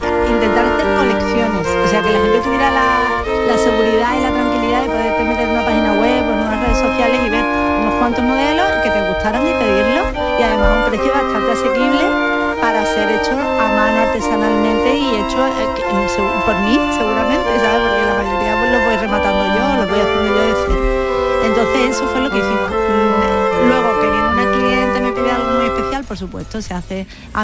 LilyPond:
<<
  \new Staff \with { instrumentName = "oboe" } { \time 4/4 \tempo 4 = 74 ais'2 c''4 d''4 | dis''4 f''4 g''2 | gis''2 g''4. gis''8~ | gis''8 g''8 f''8 dis''4 f''4 g''8~ |
g''8 a''4 ais''2 a''8~ | a''4. g''4 a''4 g''8~ | g''8 f''4 e''4. f''4 | e''4 d''2 e''4 | }
  \new Staff \with { instrumentName = "violin" } { \time 4/4 f'4 g'8 ais'4 a'8 ais'4 | a'4 ais'2. | c''4 ais'2~ ais'8 c''8~ | c''8 d''4 c''4. ais'4~ |
ais'8 c''4 ais'4 c''4.~ | c''8 d''2 c''4 d''8~ | d''4. c''2 b'8 | c''2 b'4 c''4 | }
  \new Staff \with { instrumentName = "trombone" } { \time 4/4 d'2 f'2 | dis'4 f'4 dis'2~ | dis'4 f'4 dis'2~ | dis'8 d'4 g'4 f'4 dis'8 |
d'8 dis'4 f'4 c'4 f'8~ | f'2. e'8 d'8~ | d'8 g'2~ g'8 f'8 g'8 | a'2 g'2 | }
  \new Staff \with { instrumentName = "bassoon" } { \time 4/4 ais8 a8 g4 f4 ais4 | c'4 d'4 dis'4 d'4 | c'4 d'4 dis'4. c'8~ | c'8 b4 c'4 d'4 dis'8~ |
dis'8 c'4 d'4 e'4 f'8 | e'8 d'8 c'8 ais4 f'4 b8 | g8 a8 b8 c'8 b8 a4 g8 | a8 g8 f8 d8 g4 c4 | }
>>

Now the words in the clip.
intentar hacer colecciones. O sea, que la gente tuviera la, la seguridad y la tranquilidad de poderte meter en una página web o en unas redes sociales y ver unos cuantos modelos que te gustaran y pedirlos. Y además a un precio bastante asequible para ser hecho a mano artesanalmente y hecho eh, por mí seguramente, ¿sabes? Porque la mayoría los voy rematando yo, los voy haciendo yo de cero. Entonces eso fue lo que hicimos. Mm, luego que viene una cliente, me pide algo muy especial, por supuesto, se hace a